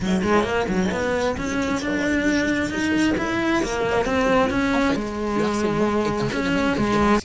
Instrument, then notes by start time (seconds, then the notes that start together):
cello
0.01 F#3
0.22 G#3
0.43 A#3
0.67 F#3
0.91 B3
1.37 C#4
1.81 D4
2.69 D#4
3.17 E4
3.62 A#3
4.05 C4
4.49 C#4
4.95 G#3
6.32 C#4
6.77 G#3